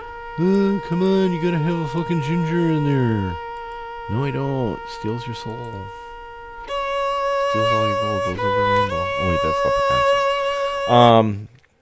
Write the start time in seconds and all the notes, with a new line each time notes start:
0.00 A#4
6.68 C#5
8.37 B4
8.89 C#5